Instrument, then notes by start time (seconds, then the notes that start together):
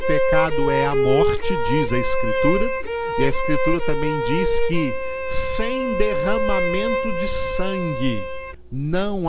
violin
0.00 C5
0.49 A#4
0.91 G#4
1.41 A#4
1.88 C5
2.86 A#4
3.32 C5
3.78 A#4
4.72 C5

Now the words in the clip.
pecado é a morte, diz a Escritura, e a Escritura também diz que sem derramamento de sangue não